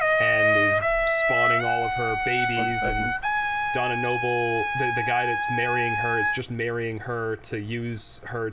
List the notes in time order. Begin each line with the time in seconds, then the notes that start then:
0.00 D#5
0.81 E5
1.60 F#5
3.21 G#5